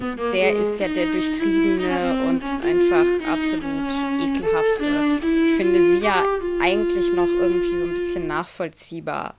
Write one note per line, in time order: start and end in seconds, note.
0.00 0.18 B3
0.18 0.38 A#3
0.39 0.79 G#3
0.80 1.39 D#4
1.39 1.79 E4
1.79 1.88 D#4
1.88 1.98 C#4
1.99 2.39 C4
2.41 2.61 C#4
2.62 3.20 F4
3.20 3.60 D#4
3.61 4.41 C#4
4.42 4.79 A4
4.79 5.19 D4
5.22 5.61 E4
5.61 6.01 F4
6.02 6.40 G4
6.40 8.40 F4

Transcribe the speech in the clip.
der ist ja der durchtriebene und einfach absolut ekelhafte. Ich finde sie ja eigentlich noch irgendwie so ein bisschen nachvollziehbar.